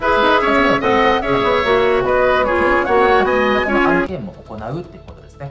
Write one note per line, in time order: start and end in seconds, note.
0.00 0.20 E4
0.00 0.80 G#4
0.00 0.41 B4
0.00 0.81 E5
0.22 0.41 D#4
0.41 0.81 C#4
0.41 0.81 C#5
0.80 1.22 C4
0.80 1.21 A4
0.80 1.21 D#5
0.80 1.21 F#5
1.21 1.42 C#4
1.21 1.64 G#4
1.21 2.03 C#5
1.21 2.03 E5
1.43 1.63 B3
1.64 2.03 A#3
1.64 2.45 F#4
2.03 2.85 B3
2.03 2.45 B4
2.03 2.44 D#5
2.44 2.87 F4
2.44 2.85 G#4
2.44 2.84 C#5
2.84 3.23 A#3
2.84 3.67 F#4
2.84 3.25 C#5
2.84 3.24 F#5
3.23 3.64 B3
3.23 3.66 D#5
3.23 4.06 G#5
3.66 4.06 C#4
3.66 4.06 F4
3.66 3.88 C#5
3.89 4.06 G#4